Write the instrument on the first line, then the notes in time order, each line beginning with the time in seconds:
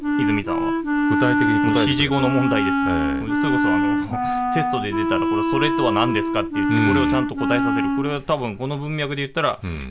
clarinet
0.00 D4
0.43 E4
0.83 D4
2.07 C#4
3.25 D4
4.07 B3
4.88 E4
6.50 D4
7.32 C#4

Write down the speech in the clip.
泉さんは具体的に答えて指示後の問題です、ええ。それこそあのテストで出たらこれそれとは何ですかって言ってうん。これをちゃんと答えさせる、これは多分この文脈で言ったら、うん。